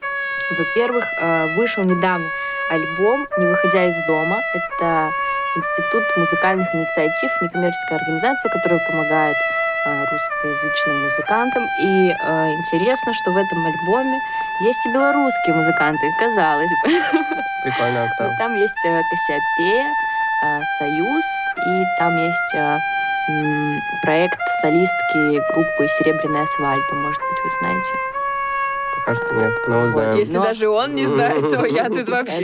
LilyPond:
\new Staff \with { instrumentName = "trumpet" } { \time 4/4 \tempo 4 = 64 cis''4 e''4 cis''4. d''8 | e''4 cis''4 d''4 e''4 | fis''4 e''2 d''4 | g''4 a''2. |
f''4 a''4 g''2 | a''2 g''4 f''4 | g''4 gis''4 f''4 dis''4 | cis''4 c''4 cis''4 ais'4 | }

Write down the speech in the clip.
Во-первых, э, вышел недавно альбом «Не выходя из дома». Это Институт музыкальных инициатив, некоммерческая организация, которая помогает э, русскоязычным музыкантам. И э, интересно, что в этом альбоме есть и белорусские музыканты, казалось бы. Прикольно, а Но кто? там есть э, Кассиопея, э, Союз, и там есть э, м, проект солистки группы «Серебряная свадьба». Может быть, вы знаете? Пока что нет, но Вот. узнаем. Если Но- даже он не знает, то я тут вообще.